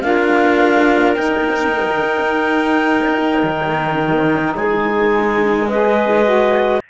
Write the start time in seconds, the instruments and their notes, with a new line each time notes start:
0.00 cello D4, saxophone F4, clarinet A#4 F5
1.14 saxophone D#4, cello D#4, clarinet G5
3.42 cello D#3
4.55 cello G#3, clarinet G#4 G#5
5.67 saxophone G#4, clarinet B4 D#5
6.24 saxophone F#4